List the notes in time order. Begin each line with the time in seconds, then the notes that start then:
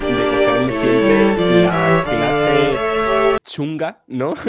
0.00 A#3 D4 G4 D5
0.68 A3 E4 A4 C#5
1.02 G3
1.36 F3 F4 D5
1.70 E3 G4 C#5 E5
2.03 D3 A4 D5 F5
2.71 A3 C#5 E5
3.05 G4